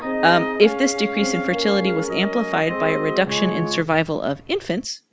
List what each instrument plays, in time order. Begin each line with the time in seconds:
0.00 tuba C4, trombone D#4, horn G#4, trumpet D#5
0.59 tuba C#4, trombone C#4, trumpet F5
1.20 tuba C4
1.51 tuba A#3, horn A#4
1.78 tuba G#3
2.08 tuba F#3, trumpet D#5
2.66 tuba G#3, trombone C4, horn G#4
2.94 horn F#4
3.25 tuba C#3, trombone G#3, horn F4, trumpet C#5